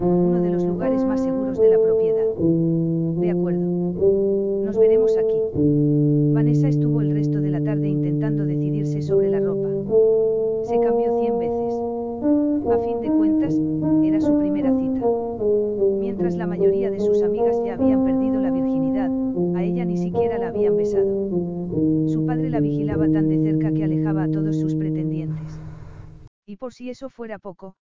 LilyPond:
\new Staff \with { instrumentName = "tuba" } { \time 4/4 \tempo 4 = 76 f4 c'4 a4 e4 | f4 g4 a4 d4~ | d2.~ d8 g8~ | g8 a4 ais2 d'8 |
ais8 dis'8 dis8 dis'8 d'8 c'8 ais8 gis8 | g8 f8 g8 gis8 ais8 c'4.~ | c'8 f4 ais8 gis8 g8 f8 dis8~ | dis8 d8 dis2. | }